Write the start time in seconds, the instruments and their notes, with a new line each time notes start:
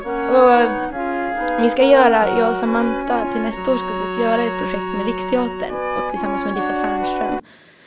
0.00 bassoon A#3, clarinet C#4, oboe C#5, flute F#5
0.49 bassoon B3, clarinet D#4
0.89 bassoon C#4, clarinet F4, oboe G#4, flute F5
1.33 bassoon B3, clarinet D#4
1.76 bassoon A#3, clarinet C#4, oboe A#4, flute F#5
2.20 bassoon F#3, clarinet F#4
2.64 bassoon C#4, oboe B4, flute G#5
3.04 clarinet F4, oboe C#5
3.50 bassoon F#3, clarinet F#4, flute A#5
5.68 bassoon B3, oboe D5, flute G#5
6.13 bassoon C#4, clarinet F4, oboe C#5
6.53 bassoon D4, clarinet F#4, flute F#5
7.00 oboe B4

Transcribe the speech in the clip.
Och vi ska göra, jag och Samantha till nästa år ska vi faktiskt göra ett projekt med Riksteatern och tillsammans med Lisa Fernström.